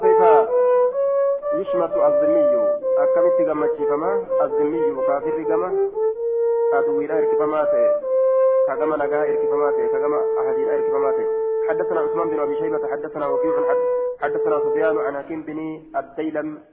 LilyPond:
\new Staff \with { instrumentName = "horn" } { \time 4/4 \tempo 4 = 127 a'4 b'4 cis''4 d''8 cis''8 | d''2 c''4. ais'8 | a'8 ais'8 c''8 a'8 ais'8 c''8 ais'8 a'8 | g'8 a'8 ais'2 a'4 |
d''4 c''4. ais'8 a'4~ | a'1~ | a'1 | b'2 a'2 | }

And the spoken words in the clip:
كيف يشمت الذمي أكمت جمتي فما الذمي كافر جمة أدوينا إركفما كجمة نجاها إركفما كجمة أحدين إركفما حدثنا عثمان بن أبي شيبة حدثنا وكيع حدثنا سفيان عن حكيم بن الديلم